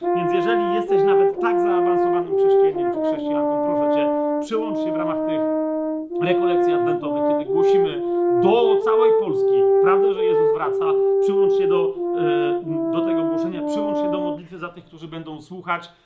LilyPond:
\new Staff \with { instrumentName = "horn" } { \time 4/4 \tempo 4 = 133 f'2 g'4 f'4~ | f'4 g'4 f'8 dis'8 d'4~ | d'2 dis'2~ | dis'4. f'2 d'8~ |
d'8 g'4 f'4. g'8 a'8~ | a'8 g'2 a'4 g'8~ | g'2~ g'8 f'4. | e'2 d'2 | }